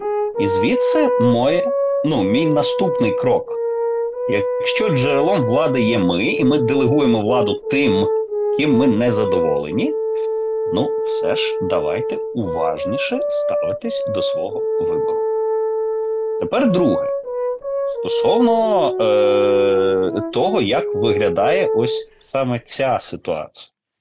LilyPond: \new Staff \with { instrumentName = "horn" } { \time 4/4 \tempo 4 = 87 gis'8 ais'8 b'4 cis''4 b'4~ | b'4 ais'4 b'2~ | b'4 a'4. gis'8 a'4 | gis'8 a'8 b'4 a'2~ |
a'2 b'8 cis''8 d''4 | cis''4 a'2. | cis''4 b'8 cis''8 ais'4 fis'4~ | fis'4 e'8 fis'8 gis'4 a'4 | }